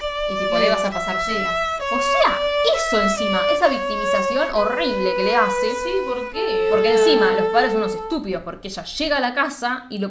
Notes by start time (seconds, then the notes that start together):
0.00 D5
0.91 E5
1.80 C#5
2.26 D5
2.73 E5
3.17 D5
3.62 C#5
4.55 B4
6.32 A4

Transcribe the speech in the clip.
Y tipo, Sí, le vas a pasar sí. O sea, eso encima, esa victimización horrible que le hace. Sí, ¿por qué? Porque encima los padres son unos estúpidos, porque ella llega a la casa y lo